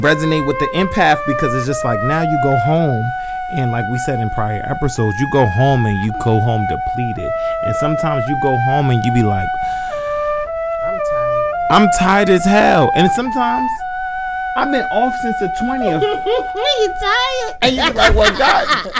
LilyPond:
\new Staff \with { instrumentName = "flute" } { \time 4/4 \tempo 4 = 109 c''2 d''4 dis''4 | f''4 fis''2.~ | fis''4 gis''2 fis''4~ | fis''4 e''2 g''4 |
fis''2 d''4 e''4 | d''4 f''4 e''8 f''8 g''4 | a''4 fis''2.~ | fis''1 | }